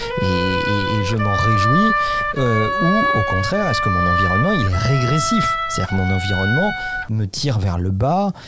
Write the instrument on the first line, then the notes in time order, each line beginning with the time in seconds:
oboe
0.00 B4
1.18 D5
2.35 C#5
3.52 D5
4.71 E5
5.87 F#5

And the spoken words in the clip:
et, et- je m'en réjouis. Euh, ou au contraire, est-ce que mon environnement il est régressif? C'est-à-dire, mon environnement me tire vers le bas